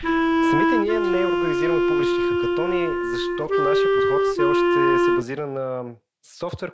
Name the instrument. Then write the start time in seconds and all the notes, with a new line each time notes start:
clarinet
0.03 E4
0.85 F4
3.49 G4
4.36 F4